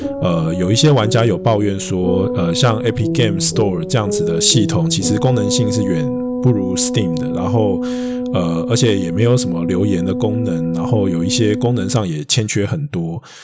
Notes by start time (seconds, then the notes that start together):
0.00 C#4
1.00 F#3
2.02 B3
2.99 E3
3.54 F#3
4.03 G#3
4.50 E3
5.02 B3